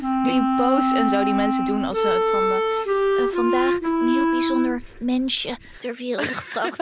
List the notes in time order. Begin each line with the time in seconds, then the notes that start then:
0.00 C4
1.91 A4
2.86 G4
3.32 F4
3.81 E4